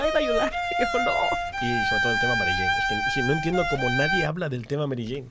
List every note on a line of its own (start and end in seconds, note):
0.00 0.50 D#5
0.51 1.52 F5
1.52 3.52 G5
3.52 3.77 F5
3.77 4.27 G5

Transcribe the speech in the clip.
ha ido a ayudar. Y yo, no. Y sobre todo el tema Mary Jane. Es que si no entiendo cómo nadie habla del tema Mary